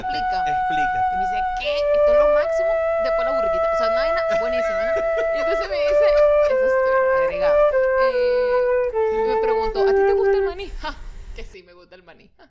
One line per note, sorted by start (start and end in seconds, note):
0.00 1.62 F#5
1.63 2.42 D5
2.42 5.66 E5
5.69 6.49 D5
6.49 7.30 C5
7.31 7.71 D5
7.71 8.10 C5
8.10 8.91 B4
8.92 9.73 A4
9.73 10.54 G4